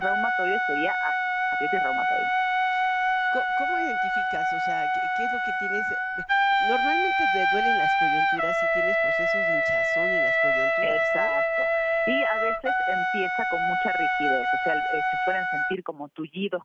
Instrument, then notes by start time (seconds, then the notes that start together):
trumpet
0.00 F#5
6.29 G5
8.38 E5
12.64 F#5